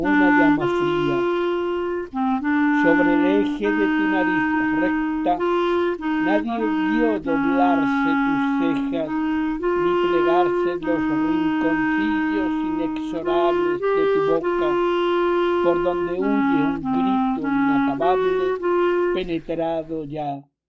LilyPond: \new Staff \with { instrumentName = "clarinet" } { \time 4/4 \tempo 4 = 100 d'4 f'2~ f'8 c'8 | d'2 dis'2~ | dis'4 f'4 dis'8. ais16 dis'4 | cis'2. dis'4 |
f'2 dis'2~ | dis'2 f'4 g'4 | f'2. cis'4 | c'4 cis'4 fis'4 f'4 | }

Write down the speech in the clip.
una llama fría. Sobre el eje de tu nariz recta nadie vio doblarse tus cejas ni plegarse los rinconcillos inexorables de tu boca, por donde huye un grito inacabable penetrado ya